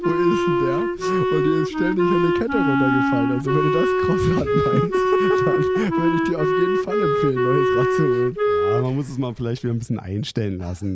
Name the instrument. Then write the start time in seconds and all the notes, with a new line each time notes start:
clarinet
0.00 F4
0.98 F#4
1.70 D#4
1.96 F4
2.45 C#4
3.44 F#4
4.42 G#4
4.88 F#4
5.86 E4
6.34 F#4
6.86 G#4
7.33 F#4
8.35 G#4